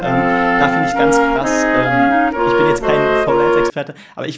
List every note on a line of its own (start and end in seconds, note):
0.00 0.93 F3
0.00 0.92 C4
0.00 0.94 A4
0.00 1.38 F5
0.92 1.41 A#3
0.92 1.38 C#4
0.92 1.40 A#4
1.40 1.86 C4
1.40 1.86 D#4
1.40 2.31 G#4
1.40 1.84 D#5
1.84 2.32 C#4
1.84 2.09 C#4
1.84 2.30 F5
2.09 2.32 D#4
2.31 2.79 A#3
2.31 2.79 F4
2.31 2.78 A#4
2.31 2.79 C#5
2.79 3.25 A3
2.79 3.25 F#4
2.79 3.27 C5
2.79 3.27 D#5
3.25 3.70 A#3
3.25 3.70 F4
3.25 3.70 A#4
3.25 3.70 C#5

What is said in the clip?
Ähm, da finde ich ganz krass, ähm, ich bin jetzt kein Formel 1-Experte, aber ich